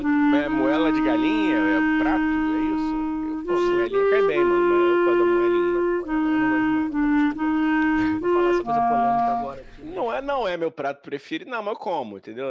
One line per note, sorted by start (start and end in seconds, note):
0.00 0.43 D4
0.44 3.44 D#4
3.44 3.87 F4
3.89 4.33 G4
4.33 6.04 F4
6.04 6.90 D#4
6.90 7.33 D4
7.35 8.20 D#4
8.20 8.62 F4
8.62 9.49 A#3